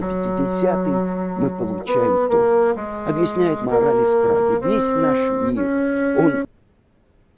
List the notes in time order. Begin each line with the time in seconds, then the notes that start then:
0.00 F#3
1.85 B3
2.28 A#3
2.75 G#3
3.70 A#3
4.60 C4
5.55 C#4